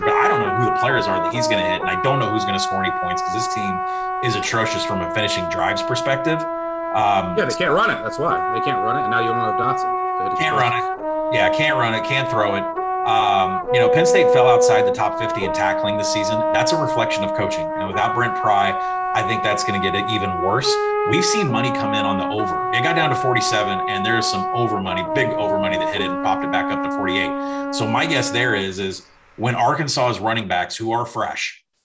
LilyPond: \new Staff \with { instrumentName = "trombone" } { \time 4/4 \tempo 4 = 67 gis'8 fis'8 e'8 dis'8 fis'2~ | fis'4 e'2.~ | e'4~ e'16 fis'2~ fis'8.~ | fis'16 dis'4 e'4 fis'4 b8.~ |
b8. e'8 dis'2~ dis'8. | fis'2. gis'4 | cis'4 fis'2~ fis'8. e'16 | dis'4 cis'2. | }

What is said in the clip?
But I don't know who the players are that he's going to hit. And I don't know who's going to score any points because this team is atrocious from a finishing drives perspective. Um, yeah, they can't run it. That's why they can't run it. And now you don't have Dotson. Can't run it. Yeah, can't run it. Can't throw it. Um, you know, Penn State fell outside the top 50 in tackling this season. That's a reflection of coaching. And without Brent Pry, I think that's going to get even worse. We've seen money come in on the over. It got down to 47, and there's some over money, big over money that hit it and popped it back up to 48. So my guess there is is when Arkansas's running backs who are fresh